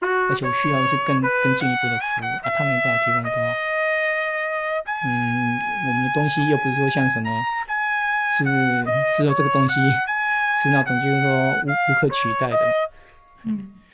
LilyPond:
\new Staff \with { instrumentName = "trumpet" } { \time 4/4 \tempo 4 = 149 fis'4 cis''2 b'4 | fis''4 gis''8 fis''8 e''2 | dis''1 | gis''1~ |
gis''2 ais''4 gis''4~ | gis''4 fis''4 dis''4 cis''4 | fis''4 gis''2 fis''4~ | fis''4 f''4 cis''4 dis''4 | }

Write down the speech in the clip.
而且我需要的是更更进一步的服务啊，他没办法提供的话，嗯，我们的东西又不是说像什么，是只有这个东西是那种就是说无无可取代的嘛，嗯，